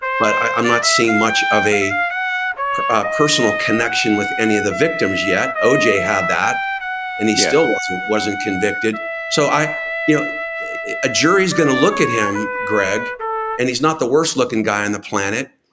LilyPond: \new Staff \with { instrumentName = "trumpet" } { \time 4/4 \tempo 4 = 141 c''4. d''8 e''8 f''8 g''4 | f''16 e''16 f''8 fis''4 cis''4 dis''4~ | dis''4 fis''2 e''4~ | e''4 dis''4 e''4 g''4 |
fis''1~ | fis''4 e''2.~ | e''2. d''4 | cis''4 b'2 a'4 | }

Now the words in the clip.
but I, am not seeing much of a uh, personal connection with any of the victims yet. OJ had that, and he yeah. still wasn't wasn't convicted. So I, you know, a jury's going to look at him, Greg, and he's not the worst looking guy on the planet.